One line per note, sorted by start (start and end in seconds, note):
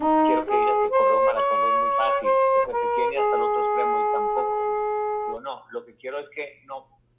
0.00 0.44 D#4
0.46 0.89 G#4
0.89 1.34 C5
1.34 2.22 C#5
2.22 2.67 C5
2.71 3.13 A#4
3.13 5.37 G#4